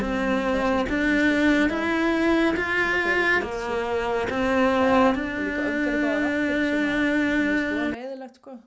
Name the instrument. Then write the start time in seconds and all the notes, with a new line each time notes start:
cello
0.00 C4
0.89 D4
1.69 E4
2.56 F4
3.41 A#3
4.29 C4
5.14 D4